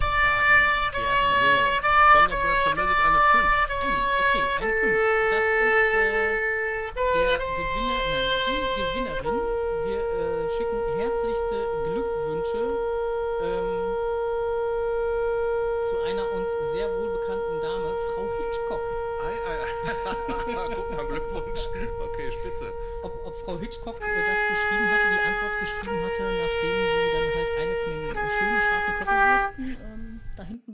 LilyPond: \new Staff \with { instrumentName = "oboe" } { \time 4/4 \tempo 4 = 65 d''4 cis''4 d''8 cis''8 d''4 | cis''4 a'2~ a'8 b'8 | c''2 ais'2~ | ais'1~ |
ais'1~ | ais'1~ | ais'2 gis'2 | ais'2~ ais'8 gis'4 g'8 | }